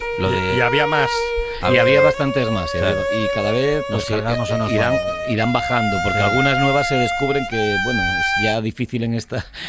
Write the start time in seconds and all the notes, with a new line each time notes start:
0.00 A#4
1.62 C5
2.14 C#5
4.31 D#5
5.37 F5
7.50 G5